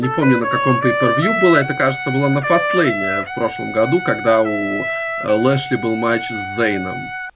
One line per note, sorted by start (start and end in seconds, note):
0.02 0.21 A4
0.21 0.41 B4
0.42 0.81 C#5
0.81 1.21 D5
1.21 1.61 E5
1.61 2.42 F#5
2.43 2.83 D5
2.83 3.24 E5
3.25 4.44 F#5
4.44 5.26 E5
5.27 7.30 F#5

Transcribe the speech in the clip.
не помню, на каком pay-per-view было. Это, кажется, было на Фастлейне в прошлом году, когда у э, Лэшли был матч с Зейном.